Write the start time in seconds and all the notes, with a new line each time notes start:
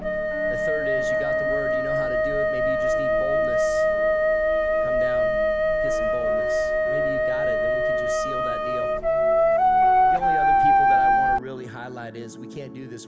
0.00 D#5
9.02 E5
9.57 F#5
10.20 G5